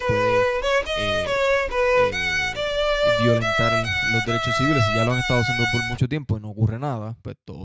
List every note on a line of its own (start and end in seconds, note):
0.00 0.62 B4
0.62 0.83 C#5
0.85 1.26 D#5
1.26 1.68 C#5
1.70 2.12 B4
2.12 2.54 F#5
2.55 3.40 D5
3.41 3.83 E5
3.83 4.26 F#5
4.27 5.09 E5
5.09 5.95 F#5